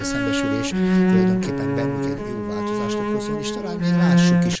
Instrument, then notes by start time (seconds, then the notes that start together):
cello
0.00 C#4
0.71 F#3
1.45 C#3
2.17 G#3
3.79 F3